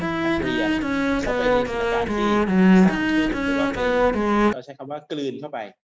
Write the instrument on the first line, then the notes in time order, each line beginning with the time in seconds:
cello
0.00 E4
0.43 D#4
0.81 C#4
1.25 B3
1.66 A#3
2.07 G#3
2.47 F#3
2.89 D#4
3.33 C#4
3.74 B3
4.14 G#3